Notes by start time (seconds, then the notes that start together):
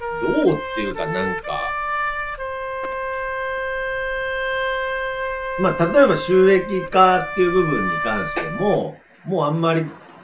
0.00 A#4
0.46 C5
0.94 A4
1.43 D5
2.38 C5
6.91 D5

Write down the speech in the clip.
どうっていうかなんか、まあ、例えば収益化っていう部分に関しても、もうあんまり、